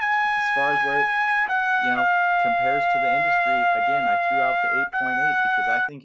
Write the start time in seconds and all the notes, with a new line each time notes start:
0.00 G#5
1.48 F#5
1.97 F5
4.92 F#5